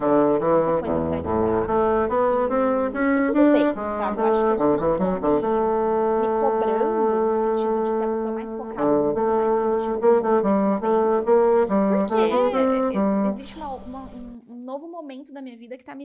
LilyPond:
\new Staff \with { instrumentName = "bassoon" } { \time 4/4 \tempo 4 = 144 d4 e4 e,4 a,4 | a4 b4 c'4 cis'4 | d'4 gis4 a4 d8 e8 | fis8 d8 a2.~ |
a1~ | a4 d4 a2 | ais8 a8 g4 a4 ais4 | g4 a8 b8 c'4 g4 | }